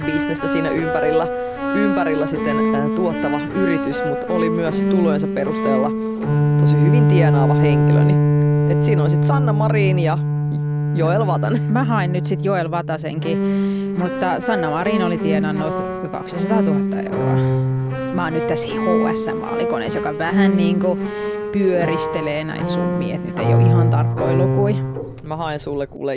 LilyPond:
\new Staff \with { instrumentName = "double bass" } { \time 4/4 \tempo 4 = 77 d'8 cis'8 b4 cis'4 a4 | d'8 cis'8 b8 a8 g4 a4 | d1~ | d1~ |
d4 g4 c'8 b8 a8 g8 | fis4 g4 c4 c'8 ais8 | a4 ais8 gis8 g4 gis4 | dis4 f4 ais,4 c4 | }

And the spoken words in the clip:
bisnestä siinä ympärillä, ympärillä sitten ä, tuottava yritys, mutta oli myös tulojensa perusteella tosi hyvin tienaava henkilö. Niin, et siinä on sitten Sanna Marin ja Joel Vatanen. Mä hain nyt sitten Joel Vatasenkin, mutta Sanna Marin oli tienannut 200 000 euroa. Mä oon nyt tässä HSM-maalikoneessa, joka vähän niin kuin pyöristelee näitä summia, että nyt ei ole ihan tarkkoja lukuja. Mä haen sulle kuule